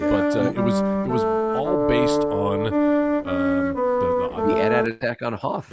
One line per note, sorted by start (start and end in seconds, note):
0.00 0.53 D4
0.55 1.07 G3
1.07 1.61 A3
1.63 2.69 D3
2.69 3.23 D4
3.24 3.74 C#4
3.74 4.28 B3
4.36 4.86 A3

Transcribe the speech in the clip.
Yeah. But uh, it was it was all based on um, the the, the the, AT-AT attack on Hoth.